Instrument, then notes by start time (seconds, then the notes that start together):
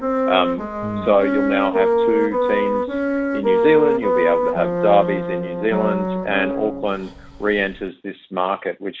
bassoon
0.00 C4
0.57 G#3
1.15 C#4
1.72 A#3
2.30 B3
2.86 C#4
3.43 A#3
4.01 B3
4.54 F3
5.70 F#3
6.26 C#3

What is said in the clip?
Um, mm. So you'll now have two teams in New Zealand. You'll be able to have derbies in New Zealand, and Auckland re-enters this market, which